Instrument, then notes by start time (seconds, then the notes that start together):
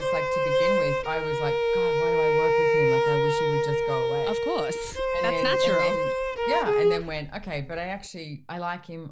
violin
0.00 C5
1.03 A#4
4.94 C5
6.35 A#4
6.65 G#4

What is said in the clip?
It's like to begin with, I was like, God, why do I work with him? Like, I wish he would just go away. Of course, And that's then- and natural. then- yeah, and then went okay, but I actually I like him.